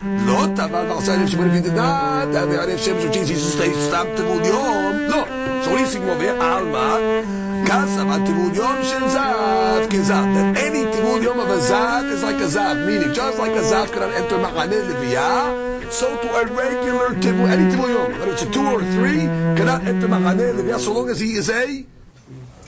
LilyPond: \new Staff \with { instrumentName = "cello" } { \time 4/4 \tempo 4 = 91 g4 a8 g8 f8 e8 d4 | a4 d4 a4 d'4 | c'4 b4 a4 g4~ | g4 c'4 a4 g4 |
a4 b4 cis'4 d'4 | a4 ais4 b2 | ais4 b4 fis4 b8 ais8 | gis8 fis8 e4 fis4 b,4 | }